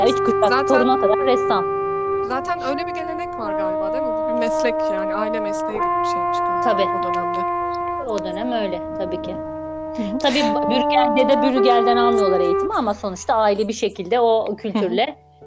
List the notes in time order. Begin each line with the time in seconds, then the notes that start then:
0.00 G4
2.29 F4
3.43 D#4
5.77 F4
8.07 D#4
10.37 D4
11.55 G4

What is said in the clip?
Ya üç kuşak zaten, toruna kadar ressam. Zaten öyle bir gelenek var galiba değil mi? Bu bir meslek yani aile mesleği gibi bir şeymiş galiba tabii. o dönemde. O dönem öyle tabii ki. Tabii Bürgel'de de Bürgel'den almıyorlar eğitimi ama sonuçta aile bir şekilde o kültürle